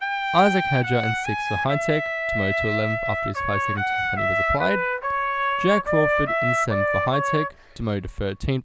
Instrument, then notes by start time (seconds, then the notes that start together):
trumpet
0.00 G5
0.83 F#5
1.24 G#5
1.69 E5
3.34 C#5
3.76 F#5
4.16 E5
4.59 B4
5.02 C#5
5.85 D5
6.26 E5
6.70 D5
7.11 C#5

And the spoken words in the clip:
Isack Hadjar in sixth for Hitech, demoted to 11th after his 5 second time penalty was applied, Jak Crawford in seventh for Hitech, demoted to 13th